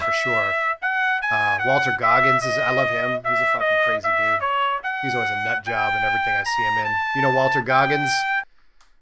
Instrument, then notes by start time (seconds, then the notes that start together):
trumpet
0.00 E5
0.81 F#5
1.21 G#5
1.59 F#5
2.01 E5
2.41 D#5
3.23 E5
3.59 D#5
4.03 E5
4.40 C#5
4.83 F#5
5.65 G5
6.45 A#5
6.84 A5
7.68 G5